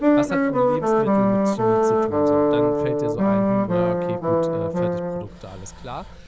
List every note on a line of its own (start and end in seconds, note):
0.00 0.26 D4
0.28 0.52 C#4
0.52 0.78 B3
0.81 1.04 A3
1.04 1.56 G3
1.56 2.09 A3
2.10 3.15 D3
3.17 3.67 G3
3.67 4.20 F3
4.20 4.72 E3
4.72 5.25 F3